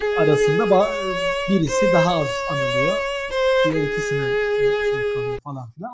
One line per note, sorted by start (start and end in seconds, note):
0.00 0.80 G#4
0.80 1.62 C#5
1.67 2.07 C5
2.07 3.30 C#5
3.30 3.71 C5
3.72 5.38 G#4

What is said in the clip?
arasında birisi daha az anılıyor. Diğer ikisine e, şey kalıyor falan filan.